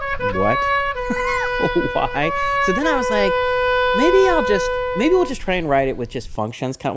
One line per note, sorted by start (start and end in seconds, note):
0.00 0.16 C#5
0.19 0.32 B4
0.32 0.95 C#5
0.95 2.20 B4
2.21 2.82 C#5
2.82 5.32 B4